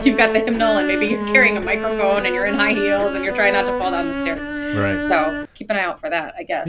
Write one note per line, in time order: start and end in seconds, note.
0.00 0.54 A3
0.58 1.07 D4
1.07 1.62 G#3
1.63 2.17 A3
2.19 2.46 B3
2.46 2.73 C#4
2.73 3.01 D4
3.03 3.28 C#4
3.28 3.83 B3
3.83 4.37 C#4
4.37 5.45 D4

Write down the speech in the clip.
You've got the hymnal and maybe you're carrying a microphone and you're in high heels and you're trying not to fall down the stairs. Right. So keep an eye out for that, I guess.